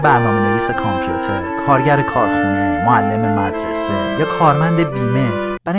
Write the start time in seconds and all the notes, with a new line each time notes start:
0.00 A#3 F4 D5 G5
0.70 C4 E4 C5
1.07 A#4
1.41 C#4 A4 A5
2.10 D4 F5
2.79 A3 C4
3.19 D4
3.35 B4
3.49 E4 C5 E5
3.86 G3
4.19 F3 A4 D5
4.91 G3 G4 B4
5.23 F4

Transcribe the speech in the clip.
برنامه نویس کامپیوتر، کارگر کارخونه، معلم مدرسه یا کارمند بیمه برای